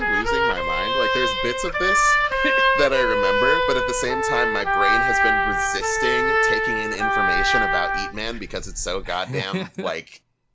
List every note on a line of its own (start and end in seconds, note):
0.00 0.24 G#4
0.24 0.53 A#4
0.56 1.72 C5
1.73 2.30 D5
2.30 2.88 C5
2.92 4.07 B4
4.07 4.64 A4
4.64 5.80 G4
5.80 6.97 A4
6.98 8.15 G4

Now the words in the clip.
losing my mind?" Like, there's bits of this that I remember, but at the same time, my brain has been resisting taking in information about Eat Man because it's so goddamn like